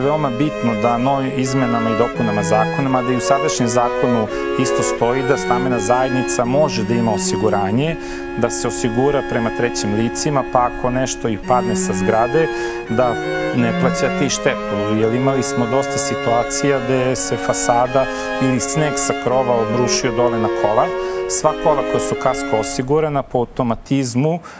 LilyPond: <<
  \new Staff \with { instrumentName = "violin" } { \time 4/4 \tempo 4 = 84 dis''2 e''4 gis''4 | cis''4 dis''4 cis''4 fis''4 | gis''4 ais''2 gis''4~ | gis''1 |
ais''8 gis''4. fis''4 f''4 | dis''4 f''2. | fis''4 gis''4 f''4 dis''4 | cis''2 dis''4 f''4 | }
  \new Staff \with { instrumentName = "violin" } { \time 4/4 c''2 cis''4 b'4 | cis''4 b'4 gis'4 ais'4 | cis''1~ | cis''1~ |
cis''2~ cis''8 c''8 cis''4 | c''4 cis''2.~ | cis''4 dis''4 cis''4 c''4 | ais'2 gis'2 | }
  \new Staff \with { instrumentName = "viola" } { \time 4/4 gis'1 | fis'2 f'4 fis'4~ | fis'8 f'8 fis'2 f'4~ | f'1 |
fis'4 f'4 fis'4 gis'4~ | gis'1 | cis'4 gis'2~ gis'8 fis'8 | f'4 fis'4 dis'4 cis'4 | }
  \new Staff \with { instrumentName = "cello" } { \time 4/4 gis2 cis'4 e4 | ais4 b4 cis'8 b8 ais8 fis8 | cis'4 fis2 cis'4~ | cis'1 |
fis4 ais4 dis4 f8 fis8 | gis4 cis2 cis'8 c'8 | ais4 c'4 cis'4 gis4 | ais2 c'4 cis'4 | }
>>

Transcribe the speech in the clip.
veoma bitno da novim izmenama i dopunama zakonama, da i u sadašnjem zakonu isto stoji da stamena zajednica može da ima osiguranje, da se osigura prema trećim licima, pa ako nešto i padne sa zgrade, da ne plaćati štetu, jer imali smo dosta situacija gde se fasada ili sneg sa krova obrušio dole na kola. Sva kola koja su kasko osigurana po automatizmu